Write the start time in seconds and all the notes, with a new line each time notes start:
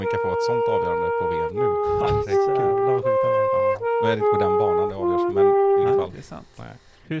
0.00 A#4
1.52 G#4
2.25 G4
3.01 C5
3.79 A#4
4.15 G#4
4.96 F4
5.32 G4